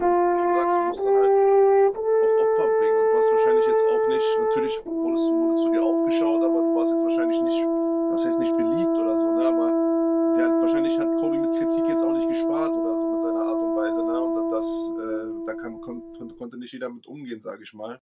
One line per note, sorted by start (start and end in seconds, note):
0.00 0.96 F4
0.97 1.94 G4
1.94 4.84 A4
4.86 16.41 E4